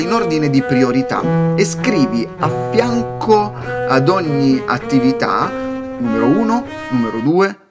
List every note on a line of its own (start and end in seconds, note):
0.00 0.57 A#3
0.57 1.18 B3
1.22 1.82 E3
1.82 2.42 F#3
2.42 3.63 B2
3.64 4.24 B3
4.25 4.52 A#3
4.52 4.82 G#3
4.82 5.43 A#3
5.45 6.05 C4
6.05 6.65 C#4
6.67 7.27 D#4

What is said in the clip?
in ordine di priorità e scrivi a fianco ad ogni attività numero 1, numero 2,